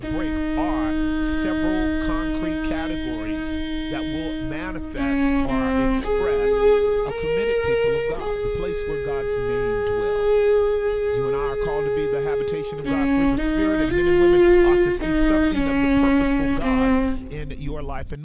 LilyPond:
\new Staff \with { instrumentName = "viola" } { \time 4/4 \tempo 4 = 112 dis'1~ | dis'1~ | dis'4~ dis'16 cis'4 c'4 gis'8.~ | gis'4~ gis'16 ais'2 gis'8.~ |
gis'1~ | gis'1 | cis'4 dis'4 f'2 | dis'4 cis'2 c'4 | }